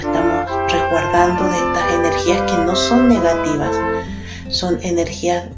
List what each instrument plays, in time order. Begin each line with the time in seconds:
0.00 bassoon D4, clarinet F4, oboe A4, flute F5
0.45 bassoon E4, clarinet G4, oboe C5, flute G5
0.89 bassoon F4, clarinet F4, flute A5
1.14 bassoon E4
1.34 bassoon D4, oboe D5
1.56 bassoon C4
1.78 bassoon B3, clarinet G4, flute G5
2.23 bassoon G3, oboe B4, flute F5
2.67 bassoon C4, oboe C5, flute E5
3.12 bassoon G#3, clarinet E4, oboe B4
3.58 bassoon A3, oboe A4, flute C5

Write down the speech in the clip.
estamos resguardando de estas energías que no son negativas, son energías